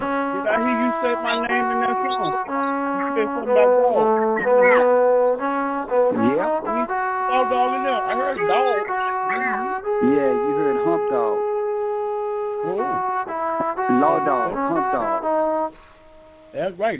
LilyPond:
\new Staff \with { instrumentName = "trombone" } { \time 4/4 \tempo 4 = 122 cis'4 e'2 fis'4~ | fis'4 cis'2 b4 | a4 b2 cis'4 | b8 cis'8 dis'8 e'8 fis'2~ |
fis'4 gis'4 fis'2 | gis'1~ | gis'2 fis'4 e'4 | fis'4. cis'8 fis'8 e'8 dis'4 | }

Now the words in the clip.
did I hear you say my name in that song? You said something about dog. Mm-hmm. Yep. You saw dog in there. I heard dog. Mm-hmm. Yeah, you heard hump dog, Oh, law dog, hump dog. that's right.